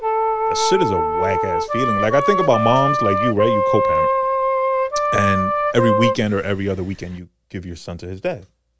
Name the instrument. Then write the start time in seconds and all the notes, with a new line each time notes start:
saxophone
0.00 A4
1.67 D5
2.08 C#5
2.50 D5
3.36 C5
4.90 D5
5.75 C5